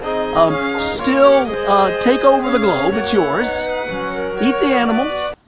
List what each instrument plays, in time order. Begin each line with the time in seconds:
0.00 double bass C4, trombone D#4, clarinet G#4, violin D#5
0.45 double bass C#4, trombone C#4, violin F5
0.76 trombone D#4
0.97 double bass A#3, trombone F4, clarinet A#4, violin C#5
1.22 trombone G4
1.45 double bass G#3, trombone G#4, clarinet C5, violin D#5
2.42 double bass C#4, clarinet C#5, violin F5
2.67 double bass B3
2.76 double bass C#4
2.91 double bass A#3, trombone F#4, violin F#5
3.16 trombone E4
3.39 double bass B3, trombone D#4
3.63 clarinet B4
3.88 double bass F#3, trombone C#4
4.13 clarinet A#4
4.35 trombone F#4, violin C#5
4.83 double bass B3, clarinet B4, violin D5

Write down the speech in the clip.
Um, still uh, take over the globe, it's yours. Eat the animals,